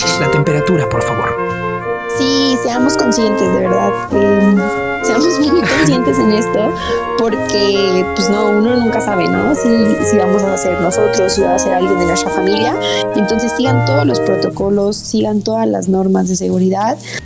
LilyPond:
<<
  \new Staff \with { instrumentName = "trumpet" } { \time 4/4 \tempo 4 = 132 f''4 c''4 d''4 c''4 | d''2 ais'4 c''4 | cis''4 dis''4 f''4. dis''8 | cis''4 c''2 cis''4 |
dis''4 f''2 fis''4 | f''4 dis''2 f''4 | g''4 gis''4 f''4 g''4 | f''8 g''16 gis''16 g''4 f''4 dis''4 | }
  \new Staff \with { instrumentName = "horn" } { \time 4/4 a'8 ais'8 c''4. ais'4 a'8 | ais'2 g'4 a'4 | ais'4 gis'2 f'8 c''8 | f'8 g'8 a'2 ais'4 |
gis'2 ais'2 | gis'8 cis''4. c''4 cis''4~ | cis''4 c''4 ais'2 | c''4 ais'4. gis'8 g'4 | }
  \new Staff \with { instrumentName = "trombone" } { \time 4/4 c'4 f'2.~ | f'2 dis'2 | f'4 dis'4 cis'4 c'4 | cis'8 dis'8 f'2. |
dis'4 cis'2~ cis'8 dis'8 | f'8 gis'8 ais'4 gis'2 | ais'4 dis'4 f'4 dis'8 d'8 | dis'2 d'4 ais4 | }
  \new Staff \with { instrumentName = "tuba" } { \time 4/4 f8 g8 a4 ais4 f4 | ais2 dis'8 d'8 c'4 | ais4 c'4 cis'4 a4 | ais4 f2 ais4 |
c'4 cis'4 ais4. c'8 | cis'8 f8 fis8 dis8 gis4 cis'4 | ais4 c'4 d'4 dis'4 | gis4 ais4 ais,4 dis4 | }
>>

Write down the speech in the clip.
la temperatura, por favor. Sí, seamos conscientes, de verdad. Em, seamos muy conscientes en esto, porque pues no, uno nunca sabe, ¿no? Si, si vamos a ser nosotros, si va a ser alguien de nuestra familia. Entonces sigan todos los protocolos, sigan todas las normas de seguridad